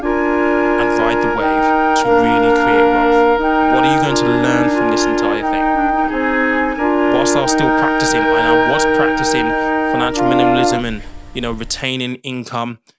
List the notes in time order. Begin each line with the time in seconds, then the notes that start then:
0.00 D4 F4 A#4 G#5
1.36 D#4 G5
2.03 A#3 D4 F5
3.37 D#4 G5
4.05 D4 F4 G#5
4.41 D#4
4.72 F4
5.38 D#4 G5
5.74 D4
5.92 D#4
6.08 C4 G#4 G#5
6.76 D4 F4 A#4
7.42 D#4 G5
8.09 D#3
9.47 D#4
10.12 D4 F4 F5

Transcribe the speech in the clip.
and ride the wave to really create wealth? What are you going to learn from this entire thing? whilst I was still practicing, and I was practicing financial minimalism and you know retaining income